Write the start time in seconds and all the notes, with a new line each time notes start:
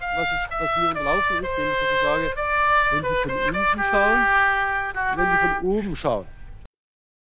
0.00 F5
0.50 E5
0.95 D5
1.43 C5
2.36 D5
3.02 B4
3.28 C5
3.53 D5
3.76 G4
4.94 F#4
5.16 G4